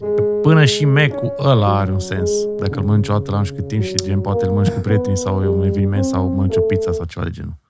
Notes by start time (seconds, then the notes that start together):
0.00 G#3
1.10 C#4
1.65 F#3
2.15 G#3
2.70 C#3
3.77 F#3
4.31 A#3
4.87 B3
5.41 G3
5.94 C4
6.49 A3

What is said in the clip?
Că Până și Mac-ul ăla are un sens. Dacă îl mănânci o dată la nu știu cât timp și gen poate îl mănânci cu prietenii sau e un eveniment sau mănânci o pizza sau ceva de genul.